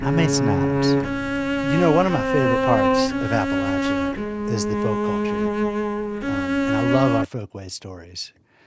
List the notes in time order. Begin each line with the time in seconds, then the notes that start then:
0.00 C#3
1.03 C#4
2.08 C4
3.10 C#4
4.16 G#3
6.21 C#4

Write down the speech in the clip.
I'm Mason Adams. You know, one of my favorite parts of Appalachia is the folk culture. Um, and I love our folkways stories.